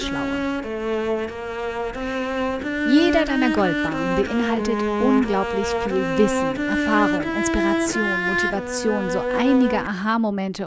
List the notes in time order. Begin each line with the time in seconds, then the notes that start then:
0.00 C#4
0.63 A3
1.29 A#3
1.94 C4
2.62 D4
3.26 D#4
3.60 D4
3.92 C4
4.26 A#3
4.57 G#3
5.23 A#3
5.89 C4
6.55 D4
7.23 E4
7.92 F4
8.53 B3